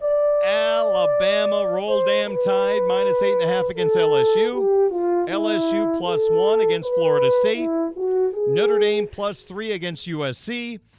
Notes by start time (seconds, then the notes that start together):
0.00 D5
1.87 C5
2.26 B4
3.75 A4
4.53 G4
4.90 F4
5.28 E4
6.04 A4
6.81 B4
7.54 E4
7.95 F#4
8.32 G#4